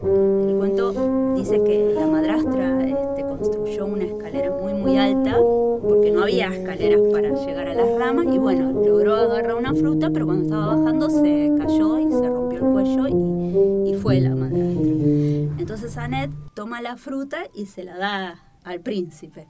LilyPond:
\new Staff \with { instrumentName = "tuba" } { \time 4/4 \tempo 4 = 124 g2 c'4 gis4 | dis'4 c'4 cis'4 gis4~ | gis4 cis'4 c'4 ais4 | gis4 fis4 gis4 cis'4 |
ais4 c'4 gis4 ais4 | dis2 dis'4 d'4 | dis'4 b4 c'4 f4 | g4 c4 f8 dis8 d4 | }